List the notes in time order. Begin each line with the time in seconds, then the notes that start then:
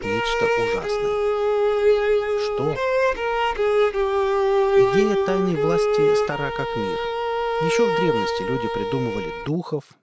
0.02 A#4
0.82 G#4
2.75 C5
3.15 A#4
3.56 G#4
3.93 G4
5.55 G#4
6.31 A#4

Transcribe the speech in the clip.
нечто ужасное. Что? Идея тайной власти стара как мир. Еще в древности люди придумывали духов,